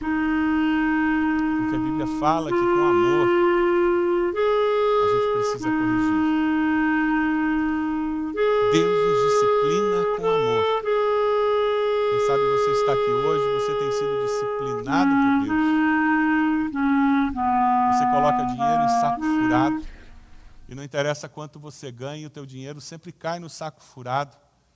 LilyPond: \new Staff \with { instrumentName = "clarinet" } { \time 4/4 \tempo 4 = 97 dis'1 | f'2. gis'4~ | gis'4 dis'2.~ | dis'4. gis'2~ gis'8~ |
gis'8 a'4 gis'2~ gis'8~ | gis'1 | cis'4 dis'2 cis'4 | b2 ais4 dis'4 | }